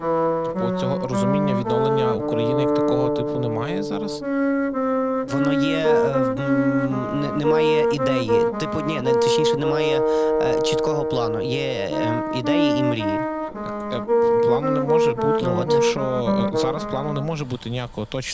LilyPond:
\new Staff \with { instrumentName = "bassoon" } { \time 4/4 \tempo 4 = 111 e4 fis4 g4 a4 | d2.~ d8. cis'16~ | cis'8. c'4 cis'4 ais8 c'8 cis'16~ | cis'8. gis4 ais4 c'8 ais8 gis16~ |
gis8. ais4 dis2~ dis16~ | dis2 dis'4 d'4 | dis'4 gis4 ais4 c'8 ais8 | a8 f8 ais8 gis8 g8 dis8 gis4 | }